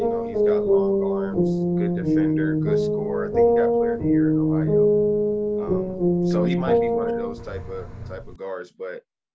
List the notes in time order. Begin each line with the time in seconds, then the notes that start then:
0.00 A#3
0.33 G#3
0.65 G3
1.36 F3
2.02 D#3
2.65 G#3
3.33 A#3
4.00 D#3
4.66 G#3
5.68 F#3
5.98 F3
6.67 A#3